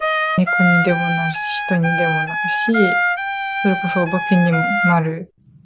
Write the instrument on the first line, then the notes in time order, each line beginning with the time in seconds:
trumpet
0.00 D#5
0.45 F5
0.88 G5
1.33 G#5
1.82 G5
2.26 G#5
2.73 F5
3.17 G5
4.05 G#5
4.51 F5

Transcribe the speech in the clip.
猫にでもなるし人にでもなるしそれこそお化けにもなる